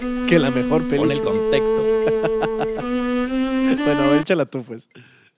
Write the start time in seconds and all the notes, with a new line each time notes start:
0.00 B3
0.97 A3
2.80 B3
3.28 C4
3.77 D4